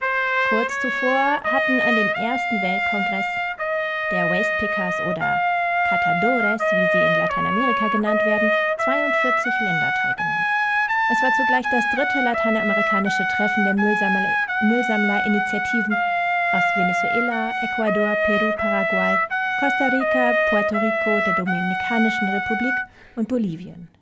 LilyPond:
\new Staff \with { instrumentName = "trumpet" } { \time 4/4 \tempo 4 = 84 c''4 cis''4 dis''4 f''4~ | f''4 dis''2~ dis''16 f''8.~ | f''4~ f''16 dis''4 cis''4 dis''8.~ | dis''16 e''4 fis''4 gis''4 a''8.~ |
a''16 gis''8 fis''8 e''4 fis''4 gis''8.~ | gis''16 fis''2 f''4.~ f''16~ | f''16 fis''8. dis''4 e''4 fis''4 | dis''4 e''4 fis''2 | }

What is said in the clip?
Kurz zuvor hatten an dem ersten Weltkongress der Wastepickers oder Catadores, wie sie in Lateinamerika genannt werden, 42 Länder teilgenommen. Es war zugleich das dritte lateinamerikanische Treffen der Müllsammler Müllsammlerinitiativen aus Venezuela, Ecuador, Peru, Paraguay, Costa Rica, Puerto Rico, der Dominikanischen Republik und Bolivien.